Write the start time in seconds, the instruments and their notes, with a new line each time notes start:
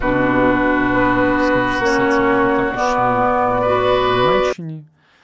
0.00 bassoon B2, clarinet D4, oboe F#4, flute B4
0.92 bassoon B3
1.79 bassoon A#3, clarinet C#4, flute C#5
2.74 clarinet B3, bassoon B3, flute D5
3.61 clarinet F#4, oboe B4